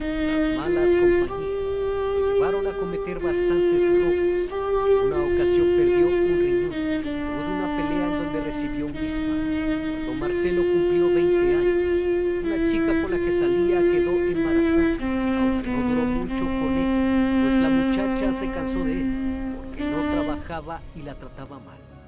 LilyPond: \new Staff \with { instrumentName = "viola" } { \time 4/4 \tempo 4 = 94 dis'4 f'4 g'2~ | g'4 f'2 g'4 | f'2~ f'8 dis'8 d'4~ | d'2 dis'2 |
f'2.~ f'8 e'8~ | e'8 f'2 e'4 c'8~ | c'8 b4 c'2~ c'8~ | c'2. d'4 | }